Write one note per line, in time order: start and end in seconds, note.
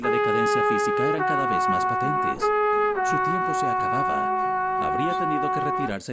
0.03 1.18 G#4
1.18 2.37 F#4
2.41 2.95 G#4
2.95 5.92 F#4